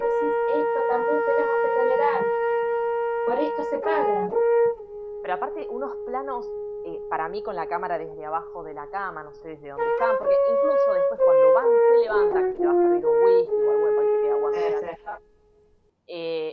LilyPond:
\new Staff \with { instrumentName = "horn" } { \time 4/4 \tempo 4 = 129 ais'1~ | ais'1~ | ais'16 gis'4 ais'4 gis'4.~ gis'16~ | gis'1~ |
gis'1~ | gis'4 ais'8 c''8 cis''2 | c''4 ais'4 gis'8 fis'8 f'4 | ais'4 gis'2. | }